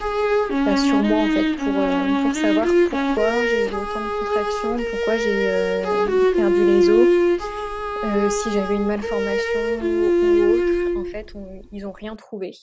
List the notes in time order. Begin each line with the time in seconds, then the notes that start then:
0.00 G#4
0.49 C#4
1.03 D#4
1.58 C#4
2.34 D#4
2.63 F4
2.90 C#4
3.17 A#4
3.71 G#4
4.78 A#4
5.84 G#4
6.08 F#4
6.32 F4
7.39 G#4
9.02 A#4
9.80 F4